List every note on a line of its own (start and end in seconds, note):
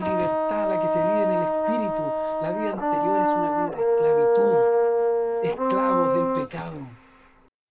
0.00 2.77 D#4
2.79 3.72 D4
3.73 5.56 A#3
5.56 6.48 C4